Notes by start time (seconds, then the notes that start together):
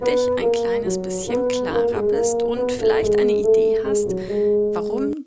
0.01 B3
0.41 A#3
0.84 F#3
1.28 B3
1.72 A#3
1.94 G#3
2.13 A#3
2.55 B3
2.80 A3
3.02 G#3
3.42 A3
3.84 G#3
4.08 F#3
4.28 G#3